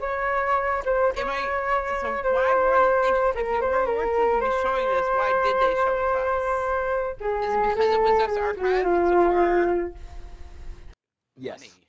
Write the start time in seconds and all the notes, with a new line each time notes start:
0.00 C#5
0.85 C5
1.15 C#5
2.23 C5
3.35 A#4
3.61 C5
3.86 A#4
4.40 C5
7.20 G#4
7.75 A4
8.26 G#4
8.56 F#4
8.84 F4